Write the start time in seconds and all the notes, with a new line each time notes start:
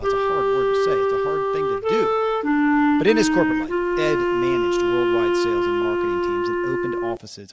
0.02 G4
1.82 A4
2.43 D4
3.04 D#4
3.68 F4